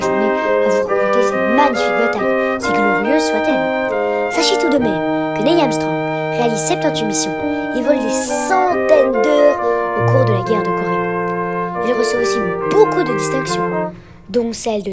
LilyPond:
<<
  \new Staff \with { instrumentName = "trumpet" } { \time 4/4 \tempo 4 = 138 c''2 d''4 dis''4 | f''4 dis''4 f''4 g''4~ | g''4 f''2 g''4~ | g''1~ |
g''2 gis''4 g''8 f''8 | dis''4 f''8 dis''8 d''2 | c''2. d''4~ | d''4 c''2. | }
  \new Staff \with { instrumentName = "horn" } { \time 4/4 g'4 c''4 b'4 c''4 | d''4 c''4 ais'2 | c''2 ais'2~ | ais'1~ |
ais'2 c''4 d''4 | c''2 ais'2 | a'2. ais'4~ | ais'2. a'4 | }
  \new Staff \with { instrumentName = "trombone" } { \time 4/4 dis'2 g'2 | gis'4 g'4 f'4 dis'4~ | dis'2 d'4 dis'4~ | dis'1~ |
dis'2. d'4 | g'4 f'2.~ | f'1 | g'4. f'8 g'4 f'8 dis'8 | }
  \new Staff \with { instrumentName = "tuba" } { \time 4/4 c'4 gis4 g4 c'4 | b4 c'4 d'4 dis'4 | c'4 gis4 ais4 dis4~ | dis1 |
dis'4 d'4 c'4 b4 | c'8 ais8 a4 ais4 ais,4 | f2. ais8 a8 | g8 f8 dis2 f4 | }
>>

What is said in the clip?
journée à vous raconter ces magnifiques batailles, si glorieuses soient-elles. Sachez tout de même que Neil Armstrong réalise 78 missions et vole des centaines d'heures au cours de la guerre de Corée. Il reçoit aussi beaucoup de distinctions, dont celle de